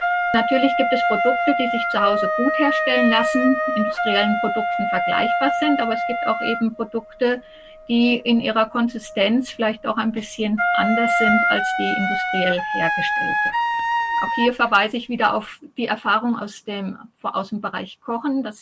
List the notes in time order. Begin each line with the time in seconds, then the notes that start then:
0.00 F5
1.96 D#5
3.96 F5
6.65 D#5
10.57 F5
11.55 F#5
12.56 G#5
13.52 A#5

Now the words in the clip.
Natürlich gibt es Produkte, die sich zu Hause gut herstellen lassen, industriellen Produkten vergleichbar sind, aber es gibt auch eben Produkte, die in ihrer Konsistenz vielleicht auch ein bisschen anders sind als die industriell hergestellte. Auch hier verweise ich wieder auf die Erfahrung aus dem, aus dem Bereich Kochen, dass